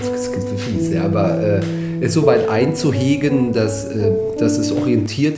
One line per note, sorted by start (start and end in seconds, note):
0.00 0.72 B3
0.72 2.17 E3
2.20 2.56 A3
2.56 2.91 B3
2.91 3.27 C#4
3.28 3.62 B3
3.62 3.99 C#4
3.99 4.35 A3
4.35 5.06 D4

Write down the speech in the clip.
klingt fies, ja, aber äh, es so weit einzuhegen, dass, äh, dass es orientiert